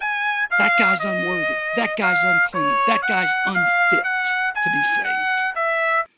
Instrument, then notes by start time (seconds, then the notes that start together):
trumpet
0.00 G#5
0.50 F5
0.99 D#5
2.01 F5
2.53 C#5
3.02 F#5
3.54 F5
4.03 F#5
4.54 G#5
5.04 F#5
5.55 E5